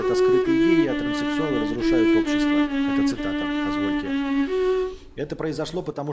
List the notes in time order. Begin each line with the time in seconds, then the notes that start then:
0.00 F#4
0.45 E4
0.87 D4
1.80 E4
2.24 D4
2.67 C#4
3.17 D4
4.04 C#4
4.47 F#4